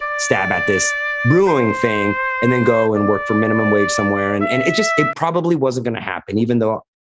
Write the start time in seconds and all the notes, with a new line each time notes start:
0.00 D5
1.46 C5
2.94 D5
4.39 E5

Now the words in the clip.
stab at this brewing thing and then go and work for minimum wage somewhere and and it just it probably wasn't going to happen even though